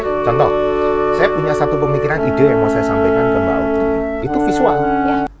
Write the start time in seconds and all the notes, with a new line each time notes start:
0.00 D3 F#4 A4 D5
2.14 A3 C#4 E5
4.24 D3 D4 F#5
4.78 C#4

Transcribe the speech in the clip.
Contoh, saya punya satu pemikiran ide yang mau saya sampaikan ke Mbak Audrey. Itu visual. Iya.